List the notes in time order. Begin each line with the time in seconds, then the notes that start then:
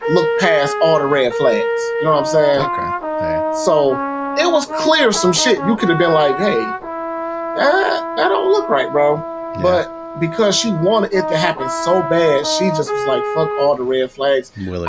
0.01 A#4
0.41 G#4
1.30 A#4
2.13 D#4
2.60 F4
3.01 D#4
3.87 C#4
4.68 D#4
5.14 E4
5.36 D#4
5.56 C#4
5.78 F#4
6.81 E4
11.13 D#4
11.58 E4
12.42 D#4
12.86 G#4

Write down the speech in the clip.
looked past all the red flags." You know what I'm saying? Okay. Yeah. So it was clear some shit. You could have been like, "Hey, that that don't look right, bro." Yeah. But because she wanted it to happen so bad, she just was like, "Fuck all the red flags. Willing